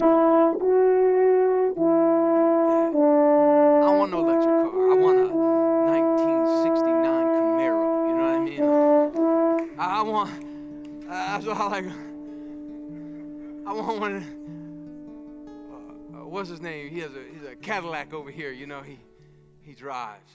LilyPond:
\new Staff \with { instrumentName = "horn" } { \time 4/4 \tempo 4 = 102 e'4 fis'2 e'4~ | e'4 d'2 e'4 | fis'4 e'2.~ | e'2~ e'8 d'4 e'8~ |
e'8 d'2.~ d'8~ | d'1~ | d'1~ | d'1 | }